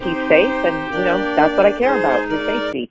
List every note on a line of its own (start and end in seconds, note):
0.00 0.89 C4
0.00 0.91 D#4
0.00 1.80 G4
0.00 0.91 C5
0.91 1.81 A#3
0.91 1.82 D4
0.91 1.80 D5
1.80 2.73 G#3
1.80 2.73 D#4
1.80 2.28 G#4
1.80 2.26 C5
2.28 2.73 A#4
2.28 2.73 D5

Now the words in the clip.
He's safe, and you know that's what I care about: his safety.